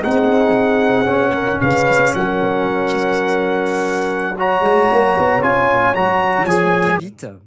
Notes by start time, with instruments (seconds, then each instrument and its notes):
0.00 tuba C4, trombone D#4, horn G#4, trumpet F#5
1.04 tuba C#4, trombone C#4
1.33 horn A#4
1.61 tuba C#3, horn B4, trumpet F5
2.14 tuba F#3, horn A#4, trumpet F#5
4.36 trombone F#4, horn C#5, trumpet A#5
4.60 tuba G#3
4.91 tuba A#3
5.18 tuba B3
5.41 tuba C#4, trombone F4, trumpet G#5
5.94 tuba F#3, trombone F#4, trumpet A#5
6.45 tuba F3, trombone G#4, trumpet G#5